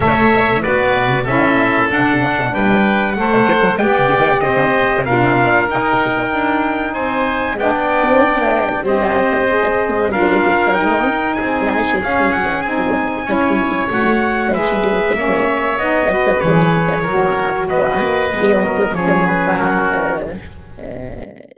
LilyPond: <<
  \new Staff \with { instrumentName = "trumpet" } { \time 4/4 \tempo 4 = 95 e''4 d''4 e''4 fis''4 | g''4 fis''4 g''4 dis''4 | f''4 g''2 gis''4 | g''2 dis''2 |
f''4 g''4 gis''4 f''8 fis''8 | gis''2 fis''4 e''4~ | e''4 dis''4 cis''2 | dis''2 cis''8 b'8 ais'4 | }
  \new Staff \with { instrumentName = "oboe" } { \time 4/4 cis''4 b'4 a'2 | b'4 c''4 d''4 c''4 | ais'2. c''4 | d''2 c''2 |
ais'2 gis'2~ | gis'4 cis''2 b'4 | cis''4. b'4. ais'4 | b'4. ais'8 gis'4 fis'4 | }
  \new Staff \with { instrumentName = "saxophone" } { \time 4/4 a'4 fis'4 e'4 d'4~ | d'4 a'4 g'2 | f'4 dis'2. | d'2 g'4 gis'4 |
f'4 dis'2 cis'4 | dis'4 e'4 fis'4 gis'4 | cis'4 dis'8 fis'8 gis'4 fis'4~ | fis'4 b4 cis'2 | }
  \new Staff \with { instrumentName = "double bass" } { \time 4/4 a4 b4 cis'4 d'4 | g4 a4 b4 c'4 | d'4 dis'4 d'4 c'4 | b2 c'2 |
d'4 dis'4 c'4 cis'4 | c'4 cis'4 a4 gis4 | ais4 b4 e4 fis4 | b8 ais8 gis8 fis8 f4 fis4 | }
>>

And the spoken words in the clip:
faire du savon en lisant, en te renseignant sur Internet. quel conseil tu dirais à quelqu'un qui ferait le même parcours que toi? Alors, pour la fabrication des, des savons, Là, j'ai suivi un cours parce qu'il s'agit d'une technique, la saponification à froid, et on peut vraiment pas euh, euh,